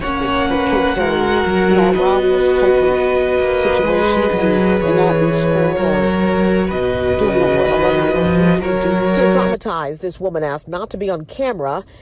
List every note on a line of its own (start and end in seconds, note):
0.00 0.97 A#3
0.00 0.96 C#4
0.00 0.48 C#5
0.00 1.91 F#5
0.49 0.96 B4
0.96 1.45 G#3
0.96 3.82 F#4
0.96 1.93 A#4
1.45 1.93 F#3
1.93 3.39 B3
1.93 5.74 B4
1.93 4.79 D#5
3.39 3.81 A#3
3.81 4.29 G#3
3.81 5.76 G#4
4.32 4.80 F#3
4.80 5.75 E3
4.80 6.70 C#5
5.75 6.72 F#3
5.75 9.54 F#4
5.75 6.67 A#4
6.67 7.17 B2
6.67 8.57 B4
6.67 8.61 D#5
7.17 7.65 C#3
7.67 8.14 D#3
8.14 8.59 F3
8.59 9.54 F#3
8.59 9.54 A#4
8.59 9.54 C#5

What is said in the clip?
The, the kids are, you know, around this type of situations and, and not in school or doing what 11 year olds usually do. Still traumatized, this woman asked not to be on camera